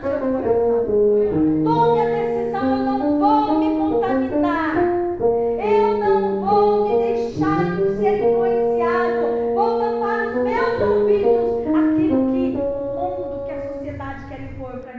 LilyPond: \new Staff \with { instrumentName = "tuba" } { \time 4/4 \tempo 4 = 139 cis'8 c'8 ais4 gis4 dis4 | ais2 c'4 d'4 | dis'4 ais8 c'8 d'8 dis'8 f'4 | ais4 gis4 g4 gis4 |
ais4 dis8 f8 g8 gis8 ais4~ | ais1 | b8 ais8 gis4 ais4 dis'4 | c'4 cis'2. | }